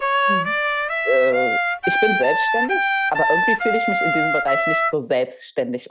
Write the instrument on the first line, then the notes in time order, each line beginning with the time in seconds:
trumpet
0.00 C#5
0.44 D5
0.89 E5
1.33 F5
1.82 G5
2.23 A5
2.68 G5
3.14 A5
3.59 F5
4.47 E5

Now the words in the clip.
mhm. äh, ich bin selbstständig, aber irgendwie fühle ich mich in diesem Bereich nicht so selbstständig